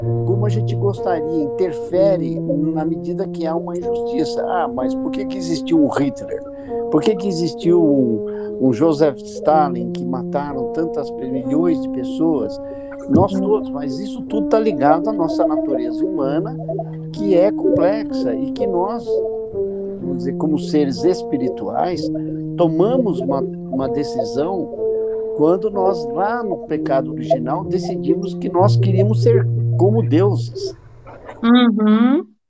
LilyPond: \new Staff \with { instrumentName = "tuba" } { \time 4/4 \tempo 4 = 63 ais,4 ais4 e4 f4 | ais4 c'4 cis'4 ais4 | gis2 f4 ais4 | c'4 cis'4 c'4 d'4 |
dis'4 dis4 dis'8 d'8 c'8 ais8 | a8 g8 f4 ais4 dis4 | f4 ais4 a4 ais4 | dis4 f4 ais,2 | }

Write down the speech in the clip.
como a gente gostaria, interfere na medida que há uma injustiça. Ah, mas por que, que existiu um Hitler? Por que, que existiu um, um Joseph Stalin que mataram tantas milhões de pessoas? Nós uhum. todos, mas isso tudo está ligado à nossa natureza humana, que é complexa e que nós, vamos dizer, como seres espirituais, tomamos uma, uma decisão quando nós, lá no pecado original, decidimos que nós queríamos ser como deuses. Uhum.